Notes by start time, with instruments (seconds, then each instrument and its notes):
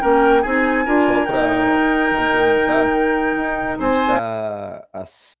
0.00 bassoon A#3, clarinet C#4, oboe A#4, flute G5
0.42 bassoon C4, clarinet D#4, oboe G#4, flute G#5
0.85 bassoon D4, clarinet F4, oboe A#4
1.25 clarinet D#4, bassoon D#4, flute G5
2.10 bassoon D#3
3.36 bassoon D#4
3.78 bassoon C4, oboe C5, flute G#5